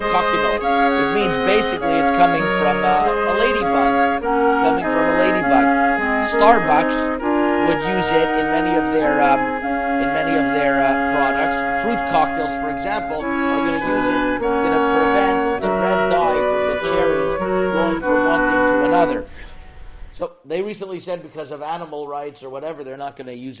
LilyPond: <<
  \new Staff \with { instrumentName = "flute" } { \time 4/4 \tempo 4 = 100 dis''4 f''8 fis''4. f''4 | dis''2 f''4 fis''4 | dis''4 f''4 dis''2 | gis''4 fis''2 gis''4 |
f''1~ | f''2 gis''2 | fis''2 e''4 d''4 | cis''2 b'2 | }
  \new Staff \with { instrumentName = "oboe" } { \time 4/4 c''4 cis''4 dis''4 cis''4~ | cis''4 c''4 cis''4 ais'4 | gis'1 | ais'2. gis'4~ |
gis'1~ | gis'2 cis''4 b'4 | cis''2 ais'4 b'4~ | b'4 ais'4 fis'2 | }
  \new Staff \with { instrumentName = "clarinet" } { \time 4/4 gis'1 | ais'4 gis'2 cis'4 | dis'4 cis'4 c'8 cis'8 dis'4 | f'4 dis'2. |
cis'1~ | cis'2 e'4 d'4 | cis'2 fis'2 | g'4 fis'8 e'8 d'2 | }
  \new Staff \with { instrumentName = "bassoon" } { \time 4/4 gis4 cis'4 c'4 cis'4 | fis4 gis4 cis'4 ais4 | c'4 cis'4 gis8 ais8 c'4 | d'4 dis'2 c'4 |
cis'2 cis2~ | cis2 cis'4 b,4 | ais2 fis4 b4 | e4 fis4 b2 | }
>>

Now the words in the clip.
cochineal, it means basically it's coming from uh, a ladybug. It's coming from a ladybug. Starbucks would use it in many of their um, in many of their uh, products. Fruit cocktails, for example, are going to use it. It's going to prevent the red dye from the cherries going from one thing to another. So they recently said because of animal rights or whatever, they're not going to use